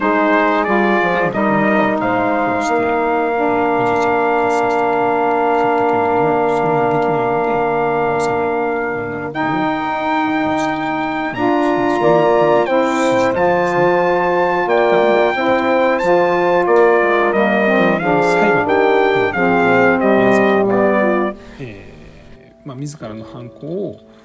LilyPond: <<
  \new Staff \with { instrumentName = "trumpet" } { \time 4/4 \tempo 4 = 90 c''4 d''4 dis''4 f''4~ | f''1~ | f''1~ | f''2 g''2~ |
g''4 ais''2 g''4 | a''2 g''2 | a''4 d''4 dis''4 f''4 | g''4 f''4 dis''4 d''4 | }
  \new Staff \with { instrumentName = "horn" } { \time 4/4 gis'2 ais'4 c''4 | ais'1~ | ais'1~ | ais'1~ |
ais'2 d''4 c''4~ | c''2 d''4 c''4~ | c''4 ais'2 gis'4 | g'4 gis'4 g'4. f'8 | }
  \new Staff \with { instrumentName = "saxophone" } { \time 4/4 dis'4 f'4 dis'2~ | dis'4 d'2.~ | d'1~ | d'2 dis'2~ |
dis'4 f'2 e'4 | f'2. e'4 | f'2 ais8 c'8 d'4~ | d'4 c'2 b4 | }
  \new Staff \with { instrumentName = "bassoon" } { \time 4/4 gis4 g8 f8 g4 gis4 | ais1~ | ais1~ | ais2 dis'2~ |
dis'4 d'4 ais4 c'4 | f2 ais4 c'4 | f4 ais8 gis8 g4 f4 | dis4 f4 g2 | }
>>